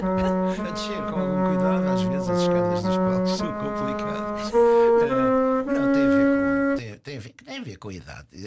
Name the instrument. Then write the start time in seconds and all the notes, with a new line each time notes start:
bassoon
0.00 F#3
0.56 G#3
1.14 F#3
2.25 F3
2.81 F#3
3.37 G#3
4.51 A#3
5.07 C4
5.65 C#4